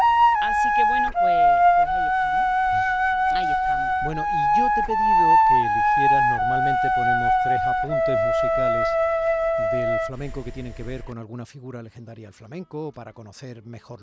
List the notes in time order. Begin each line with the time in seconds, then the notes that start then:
0.00 A#5
0.34 G#5
1.14 F5
1.85 F#5
4.11 G#5
4.88 A5
5.62 G#5
6.36 F#5
7.88 E5